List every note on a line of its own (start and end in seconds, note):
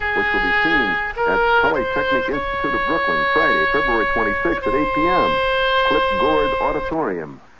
0.00 1.13 G#4
1.16 1.74 A#4
1.74 2.32 C5
2.32 4.61 C#5
4.61 6.92 C5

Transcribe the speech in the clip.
which will be seen at Polytechnic Institute of Brooklyn Friday, February 26th at 8 p.m. Clip Gord Auditorium,